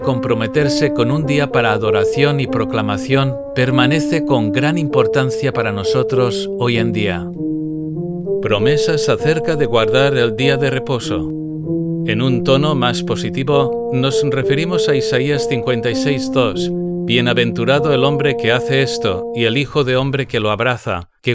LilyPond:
\new Staff \with { instrumentName = "tuba" } { \time 4/4 \tempo 4 = 98 c'4 d'4 c'8 ais8 a8 ais8 | c'4 cis'4 d'2 | a4 ais8 a8 g4 f4 | dis4 f8 g8 a4 ais4 |
a4 ais4 dis4 e4 | f2 ais4 a8 g8 | a4 ais4 c'4 f4~ | f4 ais2. | }